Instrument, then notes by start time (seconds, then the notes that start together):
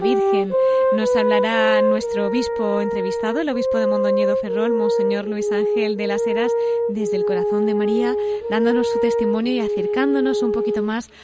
horn
0.00 G4
0.50 C5
0.99 B4
1.49 C5
1.99 A#4
3.50 C5
4.46 A#4
5.22 G#4
5.96 A#4
6.94 G#4
8.40 A#4
9.43 G#4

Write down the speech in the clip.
Virgen. Nos hablará nuestro obispo entrevistado, el obispo de Mondoñedo Ferrol, Monseñor Luis Ángel de las Heras, desde el corazón de María, dándonos su testimonio y acercándonos un poquito más